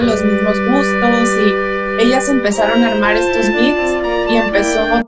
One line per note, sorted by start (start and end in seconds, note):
0.00 2.52 G3
0.00 3.01 G4
0.00 2.50 B4
0.00 2.51 D5
2.51 3.05 E4
2.51 3.53 C5
2.51 3.01 A#5
3.02 4.52 F4
3.02 3.28 F4
3.02 4.03 A5
3.28 3.52 E4
3.52 3.77 D4
3.52 5.02 D5
3.77 4.02 C4
4.02 4.27 A#3
4.02 4.26 A#5
4.26 4.53 A3
4.26 4.51 A5
4.52 5.02 A#3
4.52 4.77 E4
4.52 5.02 G5
4.77 5.02 D4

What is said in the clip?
los mismos gustos y ellas empezaron a armar estos meets y empezó